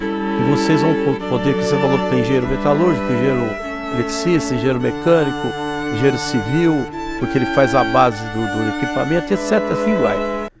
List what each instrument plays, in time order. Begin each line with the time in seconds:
0.00 cello G3, viola C#4, violin E4 A4
1.19 cello F#3, viola D4, violin A4 D5
2.41 cello G3, violin B4 E5
3.57 cello A3, viola C#4, violin A4
4.79 cello D3, viola D4, violin F#5
6.91 viola E4, violin A5
7.17 cello C#4, violin G5
8.08 cello D4, viola D4, violin F#5
9.29 cello G#3, violin B4 E5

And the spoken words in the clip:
que vocês vão poder, que você falou que tem engenheiro metalúrgico, engenheiro eletricista, engenheiro mecânico, engenheiro civil, porque ele faz a base do, do equipamento, etc. Assim vai.